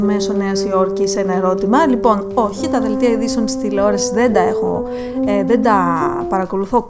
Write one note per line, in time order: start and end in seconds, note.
0.00 2.56 G3
2.56 3.84 C4
3.84 4.27 B3
4.30 4.72 A3
4.72 5.13 B3
5.13 5.99 C4
6.00 6.42 F4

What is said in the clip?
μέσω Νέας Υόρκης σε ένα ερώτημα. Λοιπόν, όχι, τα δελτία ειδήσεων της τηλεόρασης δεν τα έχω, ε, δεν τα παρακολουθώ